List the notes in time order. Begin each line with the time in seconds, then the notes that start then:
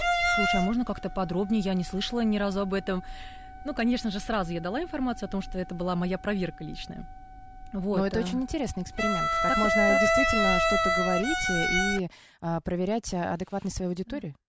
0.00 F5
0.73 F#5
8.98 E5
11.23 F#5